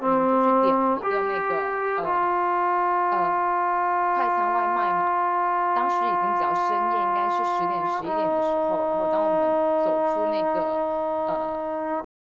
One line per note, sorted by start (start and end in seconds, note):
0.00 1.00 C4
1.02 2.02 G4
2.03 8.03 F4
8.04 12.04 D#4